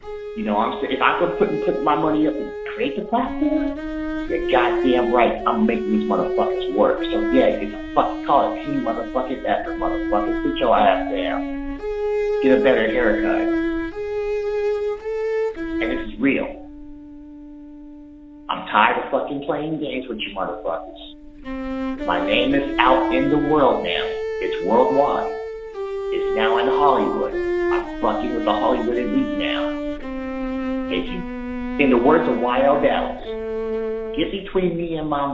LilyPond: \new Staff \with { instrumentName = "viola" } { \time 4/4 \tempo 4 = 56 gis'2. cis'8 dis'8 | f'4 fis'4. e'8 dis'4~ | dis'4 e'4 cis'4 gis'4 | e'4 gis'4 a'8 e'8 d'4~ |
d'1 | c'8 d'8 e'4 a'2 | g'4. f'8 dis'4 d'4 | c'4 b2 a4 | }